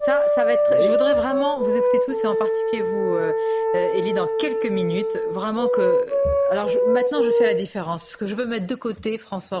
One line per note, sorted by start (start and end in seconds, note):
0.00 1.28 D5
1.28 1.55 C#5
1.56 2.09 B4
2.09 5.54 A4
5.57 6.08 B4
6.08 6.61 C#5
6.62 7.14 B4
7.14 7.67 A#4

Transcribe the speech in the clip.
Ça, ça va être. Je voudrais vraiment vous écouter tous et en particulier vous, euh, euh, Elie, dans quelques minutes. Vraiment que. Alors je- maintenant, je fais la différence parce que je veux mettre de côté François